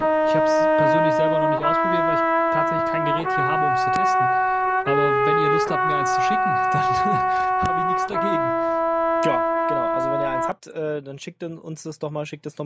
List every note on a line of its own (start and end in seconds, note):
0.00 1.61 D#4
1.61 3.23 E4
3.24 4.86 F#4
4.86 5.67 G#4
5.67 8.10 F#4
8.13 10.52 E4